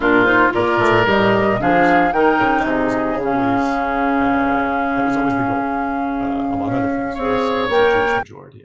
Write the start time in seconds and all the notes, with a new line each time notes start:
0.00 A#2 D4 F4 A#4
0.24 D#4 C5
0.50 A#3 F4 A#4 D5
0.79 A3
1.04 G3 G4 D#5
1.58 F3 D4 G#4 F5
2.12 D#3 D#4 A#4 G5
2.38 C#3
2.63 C3 G#4 D#5
3.18 C#3 C#4 F5
6.65 C#4
7.14 C4 G#4 C#5
7.68 A#3 A#4 G5